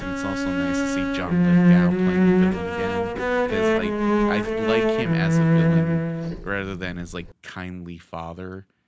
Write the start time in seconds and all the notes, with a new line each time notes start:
0.00 C#4
1.30 F3
1.90 F#3
2.52 A#3
3.19 B3
3.49 A3
3.81 G#3
4.44 A3
5.04 E3